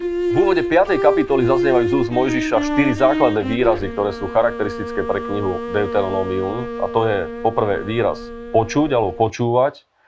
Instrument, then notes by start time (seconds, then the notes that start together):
viola
0.00 F4
0.85 G4
1.29 F4
2.10 D#4
2.54 D4
2.96 D#4
3.41 C4
3.59 F3
3.81 A#3